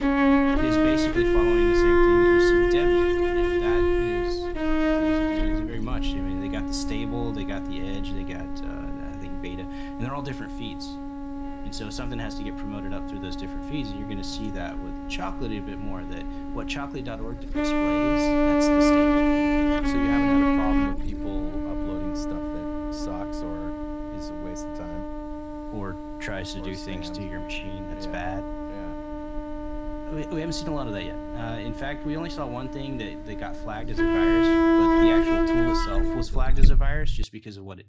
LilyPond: \new Staff \with { instrumentName = "viola" } { \time 4/4 \tempo 4 = 53 cis'8 dis'8 f'2. | dis'4 cis'2.~ | cis'1~ | cis'2.~ cis'8 d'8~ |
d'4. cis'4 d'4.~ | d'1~ | d'1~ | d'2 e'2 | }